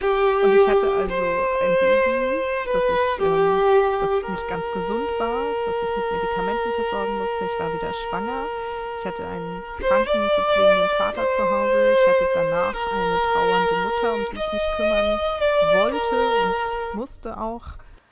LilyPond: \new Staff \with { instrumentName = "violin" } { \time 4/4 \tempo 4 = 113 g'2 c''2~ | c''4 b'4 g'2 | ais'1~ | ais'1~ |
ais'2~ ais'8 c''8 d''4~ | d''4 c''2. | ais'2. dis''4~ | dis''4 d''4 ais'2 | }